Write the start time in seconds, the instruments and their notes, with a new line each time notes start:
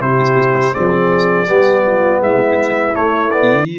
0.00 tuba C3, trombone E4, horn G4, trumpet C5
0.73 tuba F3, trombone C4, horn G#4, trumpet D5
1.47 tuba G3, trombone B3, horn G4
1.86 horn F4
2.20 tuba G#3, horn E4, trumpet E5
2.93 trombone A3, tuba A3, trumpet C#5
3.30 trombone B3, trumpet D5